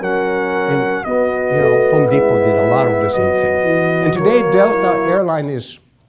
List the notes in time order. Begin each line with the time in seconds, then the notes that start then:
0.00 F#3 C#4 A#4 F#5
1.04 B3 F#4 D#5
1.58 A3
2.07 G#3 E4 E5
3.12 F#3 F#4 D#5
3.63 E3
4.16 F#3 A#3 C#5
4.69 E4